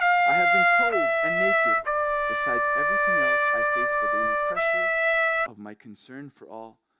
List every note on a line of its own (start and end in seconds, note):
0.00 0.91 F5
0.91 1.82 E5
1.85 4.55 D5
4.55 5.46 E5